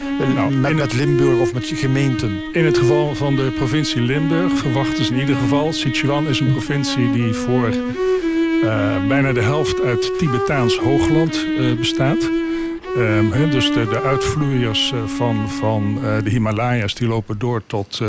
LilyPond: \new Staff \with { instrumentName = "viola" } { \time 4/4 \tempo 4 = 117 cis'4 dis'4 f'4 dis'4~ | dis'4 f'4 dis'2 | cis'4 dis'4 cis'4 dis'4~ | dis'4 cis'4 b4. fis'8 |
e'4 cis'4 fis'2 | g'8 fis'8 e'4 dis'4 e'4~ | e'4 fis'8 e'8 d'4 g'4 | cis'1 | }